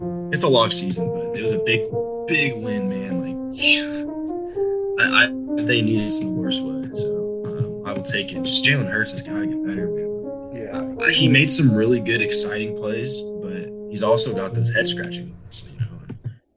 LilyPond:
\new Staff \with { instrumentName = "tuba" } { \time 4/4 \tempo 4 = 126 f2 ais4 a4 | ais4. b4 c'4 d'8~ | d'8 dis'8 f'8 g'4 c'4 d'8~ | d'8 dis'4 c'4 gis4.~ |
gis8 cis'4 c'4 cis'4 dis'8~ | dis'8 gis4 cis'4 c'8 ais8 c'8~ | c'8 cis'4 gis2~ gis8~ | gis4. a8 ais8 ais,8 f4 | }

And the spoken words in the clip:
it's a long season, but it was a big big win, man. Like I, I they need us in the worst way, so um, I will take it. Just Jalen Hurts has got to get better, man. Yeah, uh, he made some really good, exciting plays, but he's also got those head scratching you know.